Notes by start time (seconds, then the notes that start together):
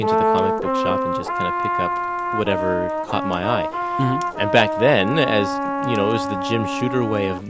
0.00 A3
0.63 C4
1.27 F4
2.45 D#4
3.11 C#4
3.41 D#4
3.72 F4
4.34 D#4
4.95 C#4